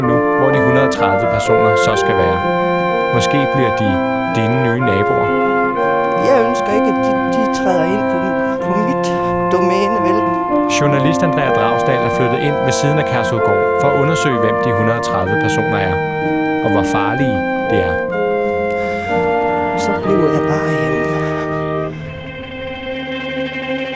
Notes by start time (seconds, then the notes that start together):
0.00 D4 F4 A4 D5
0.49 C4 E4
0.96 A#3 D4 D5 F5
1.21 E4
1.45 A3 F4 C5
1.92 G3 A#4 G5
2.39 F3 C5
2.89 A#3
3.83 C4 E4
4.31 C#4 A#4
4.78 F4 G#4 F5
5.28 C4
5.73 A#3 C#5 G5
6.70 C4 C5
7.67 E4
8.59 F3 F4 A5
9.53 F4
9.98 E4
10.49 D4 D5
10.95 C4
11.43 A#3 G5
12.40 E4 C5
13.35 A3 F4 F5
14.28 A#3 A#4 D5
15.25 D#3 D#4 G5
16.21 D#4
16.67 D4
17.14 C4 C5
17.66 A#3
18.10 G#3 F5
19.06 A#3 D4 A#4
20.02 D#3 G4 D#5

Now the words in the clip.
nu, hvor de 130 personer så skal være. Måske bliver de dine nye naboer. jeg ønsker ikke, at de, de træder ind på, på mit domæne, vel? Journalist Andrea Dragsdal er flyttet ind ved siden af Kærshovedgård for at undersøge, hvem de 130 personer er, og hvor farlige de er. Så bliver jeg bare hjemme.